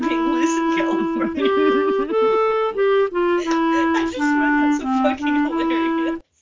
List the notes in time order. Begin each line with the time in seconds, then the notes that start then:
0.00 E4
1.38 G4
2.08 A4
2.74 G4
3.11 F4
3.42 E4
4.16 D4
4.80 C4
5.18 D4
5.48 E4